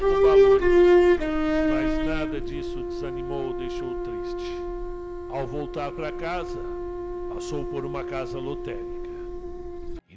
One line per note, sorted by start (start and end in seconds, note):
0.00 0.59 G4
0.59 1.18 F4
1.19 2.35 D#4
2.35 9.99 F4